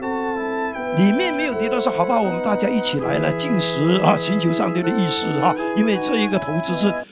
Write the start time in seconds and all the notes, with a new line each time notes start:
0.00 C4 F#4 A4 A5
0.35 E4
0.73 B3 B4 G5
1.50 A3 C5 F#5
2.23 B3 D#4 B4
2.98 E3 G#4 E5
4.47 E4
4.81 A4 C5 F#5
5.20 D#4 B4
5.56 E4 G#4 G#5
5.93 D#4 F#4
6.30 C#4 E4 E5
6.68 B3 D#5